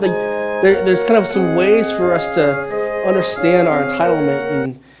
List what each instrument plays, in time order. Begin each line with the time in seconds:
0.00 tuba G#3, trombone D#4, horn C5, trumpet G#5
0.67 tuba A#3, trombone A#4, horn C#5, trumpet F#5
1.33 tuba C4, trombone G#4, horn D#5
2.01 tuba C#4, trumpet F5
2.35 horn C#5
2.69 tuba G#3, horn C5, trumpet D#5
3.35 tuba C#4, horn C#5, trumpet F5
3.69 tuba C4
4.01 tuba A#3, trombone A#4, trumpet F#5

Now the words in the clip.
Like, there, there's kind of some ways for us to understand our entitlement in,